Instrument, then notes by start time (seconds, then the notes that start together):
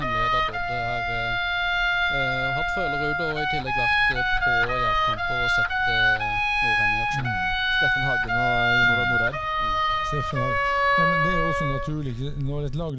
oboe
0.00 D#5
0.52 F5
3.35 F#5
3.66 G#5
4.14 F#5
4.40 F5
4.68 D#5
5.16 F5
5.69 F#5
6.19 G#5
7.24 F#5
8.27 F5
9.32 D#5
10.34 C#5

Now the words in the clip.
hemmelighet at Odd har eh, hatt følerud og i tillegg vært på på jervkamper og sett eh, Norheim i aksjon. Mm. Steffen Hagen og Jon Olav Norheim. Mm. Steffen Hagen. Nei, men Det er jo også naturlig. Når et lag